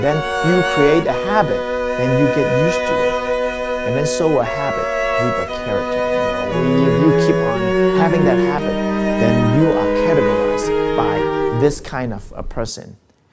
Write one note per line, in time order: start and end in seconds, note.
0.00 1.06 A#3
0.00 6.50 F#4
0.00 1.03 F#5
0.07 1.05 C#5
1.05 4.42 B3
1.05 4.41 B4
1.05 4.44 D#5
4.43 5.47 A#3
4.43 5.46 C#5
4.43 5.48 E5
5.47 6.50 B3
5.47 7.53 B4
5.47 6.50 D#5
6.50 7.53 E3
6.50 7.54 G#4
6.50 8.57 C#5
7.53 8.55 F#3
7.53 8.05 F#4
7.53 10.12 A#4
8.08 8.56 F4
8.55 9.58 G3
8.55 11.66 D#4
8.55 9.59 D#5
9.58 10.62 G#3
9.58 10.62 B4
10.12 11.16 G#4
10.65 11.68 D#3
10.65 11.69 A#4
11.17 11.69 G4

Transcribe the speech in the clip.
then you create a habit, then you get used to it. And then sow a habit, reap a character. You know, if you keep on having that habit, then you are categorized by this kind of a person.